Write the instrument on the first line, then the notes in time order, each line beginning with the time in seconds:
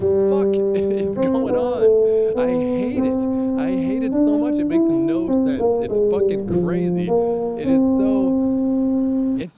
tuba
0.00 G3
1.16 C4
1.48 B3
1.77 A3
2.34 B3
2.96 C4
4.12 D4
4.70 E4
5.27 C4
5.59 A#3
5.89 G#3
6.17 G3
6.49 F3
7.07 A#3
7.63 C4